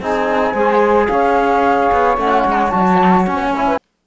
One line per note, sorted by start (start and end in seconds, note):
0.00 0.53 C4
0.00 0.55 D#4
0.00 0.52 G#4
0.00 1.08 G#5
0.52 1.08 G#3
0.52 2.17 G#4
0.52 1.06 C5
1.08 1.90 C#4
1.08 3.67 C#5
1.08 2.16 F5
1.92 2.17 B3
2.17 2.44 A3
2.17 2.70 C#4
2.17 2.69 F#5
2.45 2.72 G#3
2.69 3.26 F#3
2.69 3.51 F#4
2.69 3.23 A5
3.26 3.78 C#4
3.26 3.78 G#5
3.56 3.78 E4
3.67 3.78 B4